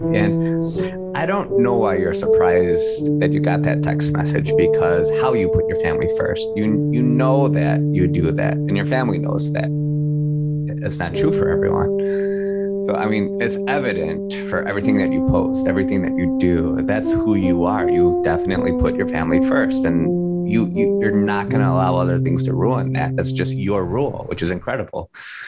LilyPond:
\new Staff \with { instrumentName = "tuba" } { \time 4/4 \tempo 4 = 81 e4 fis4 g4 a4 | d2 a2~ | a4 d2.~ | d2. g4~ |
g1 | c'2. e'8 c'8 | f'4 b4 c'4 f4 | g4 c2. | }